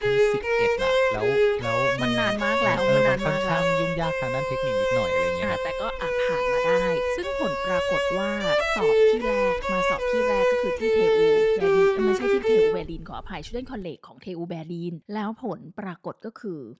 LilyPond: \new Staff \with { instrumentName = "violin" } { \time 4/4 \tempo 4 = 150 gis'4 ais'4 c''4 gis'4 | cis''4 dis''4 cis''4 c''4 | cis''2 c''2~ | c''2. b'4~ |
b'2 cis''2~ | cis''4 d''8 e''8 a'4 b'4 | cis''4 b'2 a'4~ | a'4 g'4 fis'8 g'8 a'4 | }